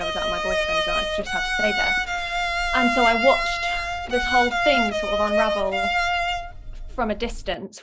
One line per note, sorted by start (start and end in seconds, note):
0.00 1.22 D#5
1.26 2.06 F#5
2.06 4.09 F5
4.10 4.50 F#5
4.50 4.90 F5
4.90 5.71 D#5
5.71 6.52 F5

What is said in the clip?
I was at my boyfriend's and i just had to stay there and so I watched this whole thing sort of unravel from a distance,